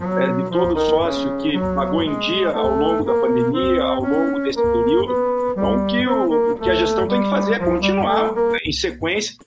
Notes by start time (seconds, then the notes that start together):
0.00 F#3
0.50 F3
0.74 D#3
1.02 C#3
1.53 F#3
2.04 G#3
2.53 A3
3.05 A#3
3.52 C4
4.01 C#4
4.55 A#3
5.05 B3
5.55 G3
6.05 C4
6.29 A#3
6.60 A3
7.07 G3
7.59 F3
7.80 G3
8.06 A3
8.34 A#3